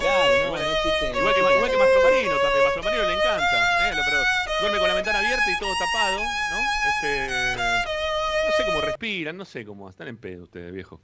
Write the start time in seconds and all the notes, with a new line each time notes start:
0.00 C#5
0.56 D#5
1.13 C#5
1.66 C5
2.23 C#5
2.82 D#5
3.38 F5
3.91 F#5
4.46 D#5
5.04 G#5
5.62 A#5
6.17 G#5
7.27 F#5
7.57 F5
7.85 D#5